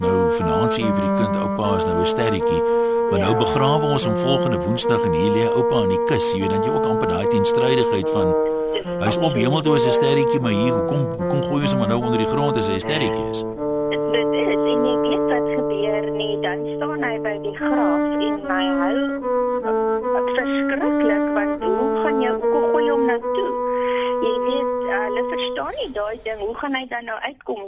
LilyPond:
\new Staff \with { instrumentName = "bassoon" } { \time 4/4 \tempo 4 = 75 ais8 a8 g4 a4 ais4 | a4 f4 ais2 | a4 ais4 dis4 f4 | ais4 e4 f8 g8 a4 |
a,4 d2.~ | d2 d'4 cis'4 | b8 a8 b8 cis'8 d'4 a4 | ais4 b2. | }